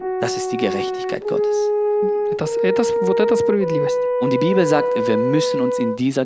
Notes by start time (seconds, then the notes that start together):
0.00 F#4
1.21 G#4
2.43 A#4
3.59 B4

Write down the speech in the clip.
Das ist die Gerechtigkeit Gottes. Это, это, вот это справедливость. Und die Bibel sagt, wir müssen uns in dieser